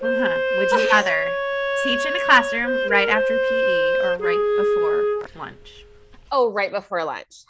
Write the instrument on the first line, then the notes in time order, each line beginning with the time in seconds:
clarinet
0.00 C5
1.02 C#5
2.64 C5
2.89 A#4
3.11 C5
4.19 G#4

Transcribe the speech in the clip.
uh-huh. Would you rather teach in a classroom right after PE or right before lunch? Oh, right before lunch.